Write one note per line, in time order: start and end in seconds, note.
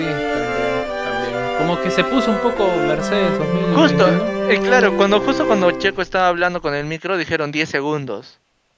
0.00 0.44 D4
0.00 0.86 A4
0.00 1.69 D5
0.00 0.85 F5
0.45 0.86 C4
0.86 1.70 B3
0.86 2.55 G4
0.86 1.32 G5
1.32 1.72 F5
1.71 2.13 C4
1.71 4.64 C5
1.71 2.55 E5
2.13 2.55 B3
2.55 2.97 A3
2.55 2.97 F4
2.55 2.98 F5
2.97 3.39 G3
2.97 3.38 G4
2.97 3.39 E5
3.38 4.23 F3
3.38 4.22 A4
3.38 5.07 D5
4.23 5.07 G3
4.23 4.88 G4
4.64 5.06 B4
4.88 5.08 F4
5.07 5.94 C3
5.07 5.92 E4
5.07 5.92 G4
5.07 5.92 C5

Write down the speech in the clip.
sí, también, también. Como que se puso un poco Mercedes Justo, 2021. eh, claro, cuando justo cuando Checo estaba hablando con el micro dijeron 10 segundos.